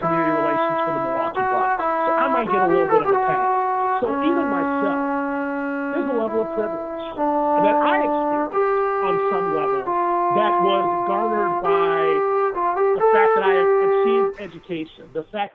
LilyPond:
\new Staff \with { instrumentName = "trombone" } { \time 4/4 \tempo 4 = 134 e'2. fis'4 | e'4. fis'8 g'8 a'16 g'16 fis'4~ | fis'4 cis'2.~ | cis'2 e'2 |
d'2. g'4~ | g'2 f'2~ | f'2 g'2 | f'8 g'8 a'4 g'2 | }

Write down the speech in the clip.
community relations for the Milwaukee Bucks. So I might get a little bit of a pass. So even myself, there's a level of privilege that I experienced on some levels that was garnered by the fact that I achieved education, the fact